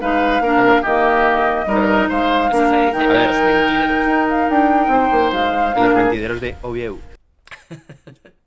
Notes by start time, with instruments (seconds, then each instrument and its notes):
0.00 bassoon G#3, clarinet D#4, oboe B4, flute F5
0.40 bassoon A#3, clarinet D4, oboe A#4
0.81 bassoon D#3, clarinet A#3, oboe G4, flute D#5
1.65 bassoon G3, clarinet D#4, oboe A#4
2.08 bassoon G#3, oboe C5, flute F5
2.50 bassoon A#3, clarinet D4, oboe A#4
2.91 bassoon D#3, clarinet D#4, flute G5
4.05 bassoon D#4
4.28 flute F5
4.49 bassoon D4, flute G5
4.87 bassoon C4, oboe C5
5.11 bassoon A#3
5.32 bassoon G#3, flute F5
5.73 bassoon A#3, clarinet D4, oboe A#4
5.94 oboe G#4